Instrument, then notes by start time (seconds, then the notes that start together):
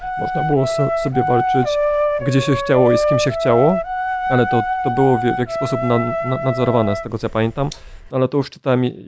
flute
0.00 F#5
0.55 E5
1.12 F#5
1.64 D5
2.20 C#5
2.73 D5
3.28 E5
3.83 F#5
5.45 E5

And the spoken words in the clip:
można było so, sobie walczyć gdzie się chciało i z kim się chciało, ale to, to było w, w jakiś sposób na, na, nadzorowane, z tego co ja pamiętam. No ale to już czytałem i-